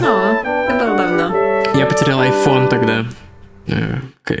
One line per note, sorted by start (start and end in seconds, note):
0.00 0.43 A3
0.00 0.43 E4
0.00 0.43 C#5
0.00 0.43 A5
0.43 0.64 B3
0.43 0.65 D4
0.43 0.87 B4
0.43 0.85 G5
0.65 0.84 C#4
0.65 0.85 E4
0.84 1.27 D4
0.84 1.07 F#4
0.84 1.06 A4
0.84 1.27 F#5
1.06 1.28 G4
1.06 1.28 B4
1.28 1.74 G3
1.28 2.14 A4
1.28 1.71 C#5
1.28 1.73 E5
1.71 2.16 F#3
1.71 2.14 D5
1.71 2.15 D5
2.15 3.01 G3
2.15 3.00 D4
2.15 3.00 G4
2.15 3.02 B4